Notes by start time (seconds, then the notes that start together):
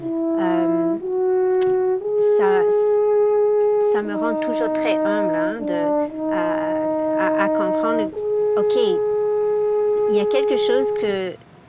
0.00 E4
1.00 F#4
2.00 G#4
4.02 D#4
5.59 D4
6.08 D#4
8.13 G#4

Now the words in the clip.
Euh, ça, ça me rend toujours très humble hein, de, à, à- à comprendre, OK, il y a quelque chose que,